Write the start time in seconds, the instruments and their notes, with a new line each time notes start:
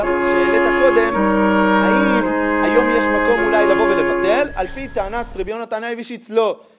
0.00 bassoon C#3, clarinet F4, oboe G#4, flute C#5
1.12 bassoon G3, clarinet D#4, oboe A#4
2.22 bassoon G#3, oboe G#4, flute C5
3.34 bassoon C#3, clarinet F4, flute C#5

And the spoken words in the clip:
שהעלית קודם, האם היום יש מקום אולי לבוא ולבטל? על פי טענת רבי יונתן אייבישיץ לא,